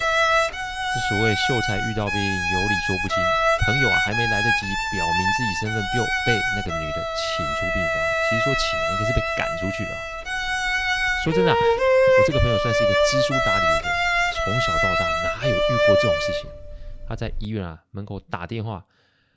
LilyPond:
\new Staff \with { instrumentName = "violin" } { \time 4/4 \tempo 4 = 117 e''4 fis''2. | gis''2 e''4 fis''4 | gis''4 a''2 fis''4~ | fis''4 e''2.~ |
e''1 | fis''2 ais'4 c''4 | d''2 e''4 f''4 | e''2 d''2 | }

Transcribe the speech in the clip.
这所谓秀才遇到兵，有理说不清。朋友啊，还没来得及表明自己身份，就被那个女的请出病房。其实说请啊，应该是被赶出去了。说真的，我这个朋友算是一个知书达理的人，从小到大哪有遇过这种事情？他在医院啊门口打电话